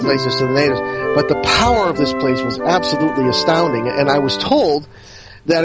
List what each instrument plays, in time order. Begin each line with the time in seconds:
0.00 tuba C3, trombone E4, horn G4, trumpet C5
0.64 tuba B3, trombone D4, trumpet D5
0.98 tuba A3, trombone C4
1.29 tuba B3, trombone D4, trumpet F5
1.61 tuba G3, trombone B3
1.94 trombone C4, tuba C4, trumpet E5
2.56 tuba B3, trombone D4, trumpet D5
3.21 tuba F#3, horn A4, trumpet C5
3.84 tuba G3, horn G4, trumpet B4